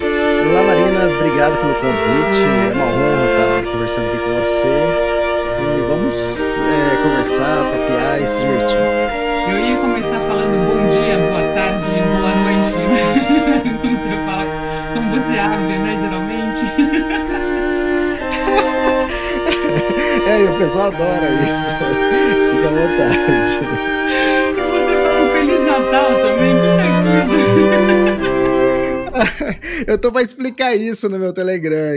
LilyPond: <<
  \new Staff \with { instrumentName = "violin" } { \time 4/4 \tempo 4 = 66 d''2 e''4 f''4 | d''2. ais'4 | dis''4 f''2 dis''4~ | dis''2 f''4 g''4~ |
g''1 | a''4 ais''2 g''4~ | g''4 gis''4 g''4 f''4 | dis''4 d''8 dis''16 f''16 d''4 c''4 | }
  \new Staff \with { instrumentName = "violin" } { \time 4/4 a'4 ais'2 c''4 | ais'2. g'4~ | g'4 c''4 ais'8 f'8 g'4~ | g'4 ais'4 c''8 ais'4.~ |
ais'1 | c''4 d''2 ais'4~ | ais'2~ ais'8 c''8 d''4 | c''4. b'16 a'16 b'4 g'4 | }
  \new Staff \with { instrumentName = "viola" } { \time 4/4 f'2 g'4 f'4~ | f'2. dis'4~ | dis'2 d'4 ais4~ | ais4 dis'4. d'8 dis'4~ |
dis'2. f'4 | dis'4 f'2 dis'4 | g'4 f'4 g'2~ | g'4 gis'8 d'8 g'8 f'8 e'4 | }
  \new Staff \with { instrumentName = "cello" } { \time 4/4 d'8 c'8 ais4 a8 g8 a4 | ais2 ais,4 dis'8 d'8 | c'8 ais8 gis4 ais4 dis4~ | dis4 g4 gis8 ais8 dis4~ |
dis2 dis'4 d'4 | c'4 ais2 dis4 | dis'4 d'4 dis'4 b4 | c'4 f4 g4 c4 | }
>>